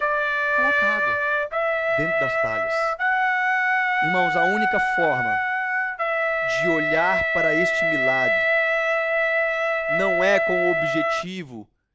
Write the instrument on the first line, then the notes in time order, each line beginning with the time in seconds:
trumpet
0.00 D5
1.51 E5
2.98 F#5
5.98 E5